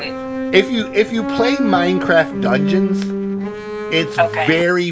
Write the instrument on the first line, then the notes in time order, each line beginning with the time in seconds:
double bass
0.00 C4
1.15 C#4
2.30 G3
3.44 G#3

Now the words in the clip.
it. If you if you play Minecraft Dungeons, it's Okay. very,